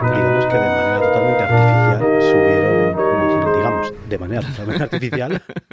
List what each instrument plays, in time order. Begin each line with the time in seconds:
0.00 tuba B2, trombone D#4, horn F#4, trumpet B4
0.50 tuba B3, horn B4, trumpet F#5
0.98 tuba A#3, trumpet F5
1.48 tuba A#2, trombone D4, horn A#4
1.73 horn G#4
1.97 tuba D#3, trombone A#3, horn G4, trumpet D#5
2.66 tuba F3, horn G#4
2.93 tuba G3, trombone D#4, horn A#4, trumpet C#5
3.17 tuba D#3, horn G4
3.42 tuba G#3, horn G#4, trumpet C5